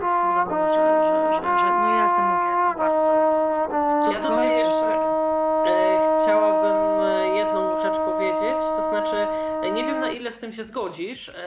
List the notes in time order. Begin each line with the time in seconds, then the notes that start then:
0.00 F4
0.49 D#4
1.42 F4
2.77 D#4
3.70 D4
4.17 D#4